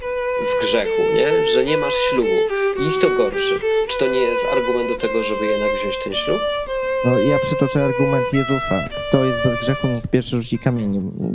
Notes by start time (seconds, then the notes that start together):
0.00 B4
0.83 A4
1.65 B4
2.21 A4
2.49 G4
2.75 F#4
3.33 G4
3.61 A4
3.86 B4
4.99 C5
6.11 D5
6.66 C5
7.77 B4
8.33 E5
8.91 D5